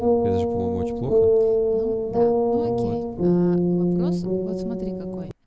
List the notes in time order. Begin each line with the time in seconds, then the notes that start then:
0.00 A#3
1.09 A3
2.12 A#3
3.19 F3
4.24 F#3